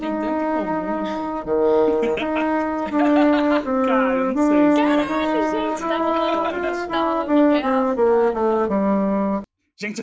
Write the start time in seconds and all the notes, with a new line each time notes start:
0.00 D#4
1.45 D#3
2.19 D#4
2.90 D4
3.64 C4
4.34 D4
5.07 D#4
5.80 E4
6.51 F4
6.88 E4
7.27 D4
7.61 C4
7.96 A#3
8.33 A3
8.68 G3